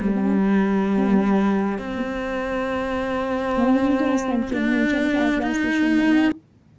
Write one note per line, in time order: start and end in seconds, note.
0.00 1.78 G3
1.78 4.51 C4
4.52 5.42 D4
5.42 6.32 D#4